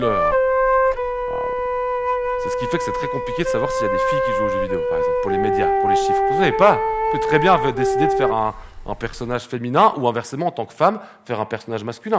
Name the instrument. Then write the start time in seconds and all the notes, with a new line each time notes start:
flute
0.00 D5
0.31 C5
0.95 B4
3.43 C5
4.67 B4
5.26 G4
6.49 A4
7.74 G4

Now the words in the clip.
leur. C'est ce qui fait que c'est très compliqué de savoir s'il y a des filles qui jouent aux jeux vidéo, par exemple, pour les médias, pour les chiffres. Vous ne savez pas. Vous pouvez très bien décider de faire un, personnage féminin ou inversement, en tant que femme, faire un personnage masculin.